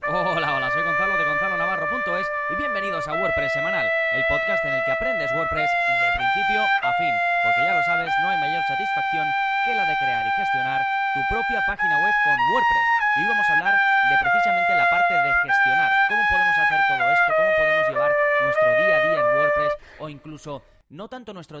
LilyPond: \new Staff \with { instrumentName = "trumpet" } { \time 4/4 \tempo 4 = 97 d''1~ | d''4 e''2.~ | e''4 f''4 g''4 f''4~ | f''4 g''2.~ |
g''2. gis''4 | ais''4 gis''4 g''4 f''4~ | f''4 g''4 gis''4 g''8 f''8 | dis''4 d''4 dis''4 d''4 | }